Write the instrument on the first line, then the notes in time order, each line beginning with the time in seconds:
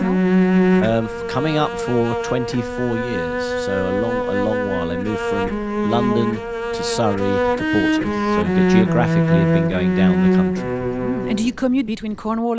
cello
0.00 F#3
0.85 A#3
2.54 B3
5.05 A#3
5.49 G#3
6.34 A#3
7.18 B3
7.58 D#4
8.03 G#3
8.45 F#3
8.85 E3
9.72 F#3
10.56 B2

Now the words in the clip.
now? Um, coming up for 24 years, so a long, a long while. I moved from London to Surrey to Portsmouth, so geographically, I've been going down the country. Mm. And do you commute between Cornwall